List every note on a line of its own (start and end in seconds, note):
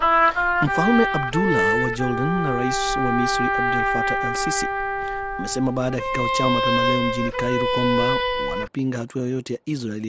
0.00 0.32 E4
0.35 0.66 F4
0.66 1.32 G4
1.32 1.98 A4
1.98 5.98 G4
5.98 7.31 C5
7.32 8.66 B4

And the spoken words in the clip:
Mfalme Abdullah wa Jordan na rais wa Misri Abdel Fattah El Sisi wamesema baada ya kikao chao mapema leo mjini Kairo kwamba wanapinga hatua yoyote ya Israeli